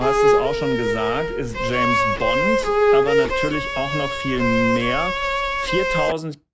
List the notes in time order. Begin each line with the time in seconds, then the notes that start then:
0.01 G#4
0.44 A#4
1.54 C5
1.72 C#5
2.20 C5
2.63 G#4
3.06 A#4
3.29 C5
3.50 C#5
4.38 C5
4.81 C#5
5.67 C5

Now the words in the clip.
hast es auch schon gesagt, ist James Bond, aber natürlich auch noch viel mehr. 4000